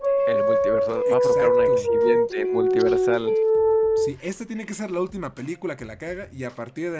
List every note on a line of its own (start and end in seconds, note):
0.00 0.91 C#5
0.93 1.84 B4
1.84 2.29 A#4
2.30 3.21 F#4
3.23 4.14 A4